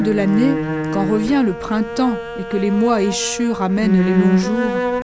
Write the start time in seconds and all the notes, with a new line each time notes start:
0.00 D#3
1.29 A#3
3.81 F#3
4.42 B3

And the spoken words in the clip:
de l'année, quand revient le printemps et que les mois échus ramènent les longs jours,